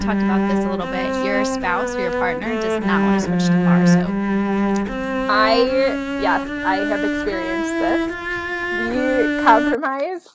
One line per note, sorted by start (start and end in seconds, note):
0.00 0.81 G3
0.82 1.61 C4
1.61 2.43 B3
2.44 2.82 A3
2.82 3.22 G3
3.26 4.05 F3
4.05 4.86 G3
4.88 5.68 C4
5.68 6.47 C#4
6.47 7.28 D4
7.29 8.09 E4
8.09 8.90 F4
8.94 9.75 D4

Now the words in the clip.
of talked about this a little bit, your spouse or your partner does not want to switch to bar soap? I, yes, I have experienced this. We compromise